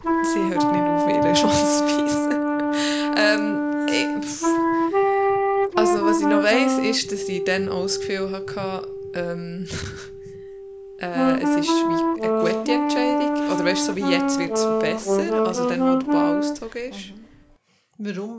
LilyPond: \new Staff \with { instrumentName = "saxophone" } { \time 4/4 \tempo 4 = 116 e'4 d'2.~ | d'1~ | d'8 e'4 g'4. f'8 e'8 | d'8 c'4 g'2~ g'8~ |
g'1~ | g'4. c'8 d'8 e'4 a8~ | a8 d'2~ d'8 cis'4 | a4 g8 a8 b8 c'8 d'4 | }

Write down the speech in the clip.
sie hört nicht auf, ihre Chance zu beißen. ähm, ich, also, was ich noch weiss, ist, dass ich dann auch das Gefühl hatte, ähm, äh, es ist wie eine gute Entscheidung. Oder weißt du, so wie jetzt wird es besser. Also dann, wo der Ball ausgezogen ist. Warum?